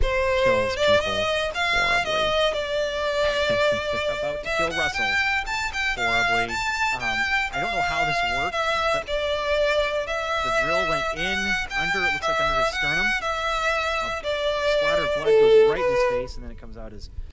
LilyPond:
\new Staff \with { instrumentName = "violin" } { \time 4/4 \tempo 4 = 118 c''4. d''8 dis''4 f''4 | dis''4 d''2.~ | d''8. e''8 fis''8 g''4 a''8 g''8 f''16~ | f''8. a''4 g''4 f''4~ f''16~ |
f''8. e''4 d''2 e''16~ | e''2 fis''4 g''4 | e''4 fis''4 e''2 | d''2 a'4 b'4 | }